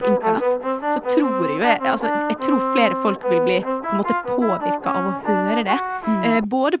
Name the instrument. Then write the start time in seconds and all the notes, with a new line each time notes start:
trombone
0.00 B3
0.21 A3
0.39 B3
0.62 C4
0.81 D4
1.03 B3
1.21 C4
1.63 D4
1.79 C4
2.02 D4
2.38 C4
3.22 B3
3.63 C4
3.82 E4
4.04 F4
4.24 B3
4.41 E4
4.60 D4
4.83 C#4
5.24 D4
5.67 F#4
6.03 E4